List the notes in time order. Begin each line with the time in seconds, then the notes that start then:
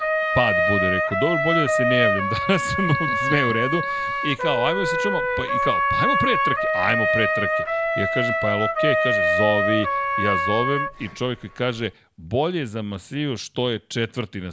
0.00 D#5
1.10 E5
1.65 D#5
2.18 C#5
4.38 B4
5.47 C#5
6.56 D#5
7.66 E5
8.75 D#5
9.83 C#5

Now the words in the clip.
pad bude, rekao, dobro, bolje da se ne javljam, danas sve u redu, i kao, ajmo da se čujemo, pa, i kao, pa ajmo pre trke, ajmo pre trke. I ja kažem, pa je okej, okay? kaže, zovi, ja zovem, i čovjek koji kaže, bolje za Masiju što je četvrti na